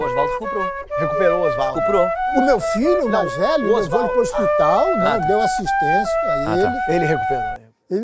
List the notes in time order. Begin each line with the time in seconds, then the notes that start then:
0.00 B4
0.42 C#5
0.89 D5
1.73 E5
2.15 F#5
2.59 E5
2.81 D5
3.04 C#5
3.89 B4
4.33 D5
4.76 E5
5.18 F#5
5.65 G5
6.04 E5
6.50 F#5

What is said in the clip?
o Oswaldo recuperou. Recuperou o Oswaldo. Recuperou. O meu filho, o Não, mais velho, o levou ele para o hospital, não, Ah, tá. deu assistência a tá. ele. Ele recuperou. ele.